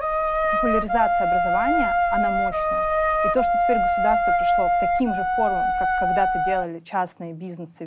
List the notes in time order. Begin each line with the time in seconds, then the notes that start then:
0.00 D#5
0.87 F5
2.52 D#5
3.35 F5
5.04 F#5